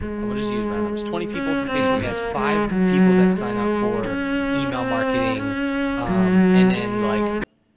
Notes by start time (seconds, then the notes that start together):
0.01 G#3
1.33 C#4
1.67 C4
2.02 A#3
2.35 G#3
2.70 F#3
3.36 G#3
4.06 C#4
4.73 C4
5.37 C#4
6.07 F#3
6.74 G#3